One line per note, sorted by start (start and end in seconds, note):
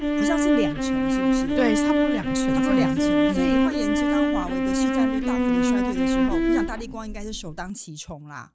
0.00 0.74 D4
0.76 1.48 C4
1.48 2.22 D4
2.23 2.96 C4
2.96 3.33 D4
3.33 3.70 C4
3.71 4.45 D4
4.48 5.22 C4
5.22 5.95 B3
5.95 6.31 C4
6.31 6.68 E4